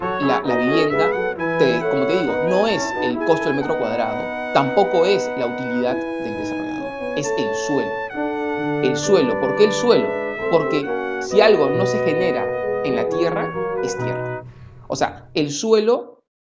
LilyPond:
<<
  \new Staff \with { instrumentName = "trumpet" } { \time 4/4 \tempo 4 = 133 cis''4 dis''4 e''8 fis''8 gis''4 | fis''4. gis''8 a''4 gis''4 | fis''1~ | fis''4 gis''2. |
a''2 fis''2 | d''2 e''2 | fis''4 dis''2.~ | dis''4 cis''4. b'4. | }
  \new Staff \with { instrumentName = "horn" } { \time 4/4 a'8 gis'8 fis'4 gis'8 a'8 b'4 | cis''4 b'4 e'8 fis'8 gis'8 a'16 b'16~ | b'1~ | b'2. cis''4~ |
cis''2 a'2 | b'2. a'8 g'8 | fis'1 | gis'2 fis'2 | }
  \new Staff \with { instrumentName = "trombone" } { \time 4/4 fis'8 e'8 dis'8 cis'8 b4 e'4~ | e'4 dis'4 cis'8 b8 e'4 | dis'1~ | dis'4 e'2.~ |
e'2 d'2~ | d'2. c'4 | cis'4 b2.~ | b2 ais4 dis'4 | }
  \new Staff \with { instrumentName = "tuba" } { \time 4/4 fis4 b8 a8 gis8 fis8 e4 | a4 b4 cis'8 dis'8 e'4 | b1~ | b4 e'4 dis'4 cis'8 b8 |
a2 d'4 d4 | g2 gis4 a4 | ais4 b4 b,4 b8 ais8 | gis8 fis8 e4 fis4 b,4 | }
>>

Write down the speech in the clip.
la, vivienda, como te digo, no es el costo del metro cuadrado, tampoco es la utilidad del desarrollador, es el suelo. El suelo, ¿por qué el suelo? Porque si algo no se genera en la tierra, es tierra. O sea, el suelo